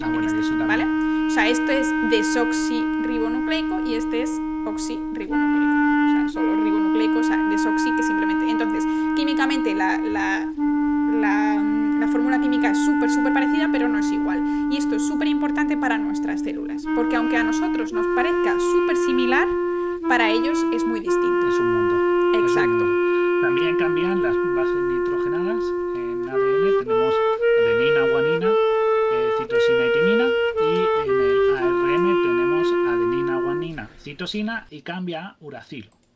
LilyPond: \new Staff \with { instrumentName = "clarinet" } { \time 4/4 \tempo 4 = 57 dis'1~ | dis'4 d'4 dis'2~ | dis'2 d'2~ | d'1 |
dis'4 f'2 e'4 | f'1~ | f'4 g'8 a'8 ais'4 a'4 | ais'4 a'8 g'8 f'2 | }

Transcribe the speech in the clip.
Ah, bueno, este, eso ¿vale? O sea, esto es desoxirribonucleico y este es oxirribonucleico. O sea, solo ribonucleico, o sea, desoxi que simplemente. Entonces, químicamente la la, fórmula química es súper, súper parecida, pero no es igual. Y esto es súper importante para nuestras células, porque aunque a nosotros nos parezca súper similar, para ellos es muy distinto. Es un mundo. Exacto. También cambian las bases nitrogenadas. En ADN tenemos adenina, guanina, eh, citosina y timina. Y en el ARN tenemos adenina, guanina, citosina y cambia uracilo.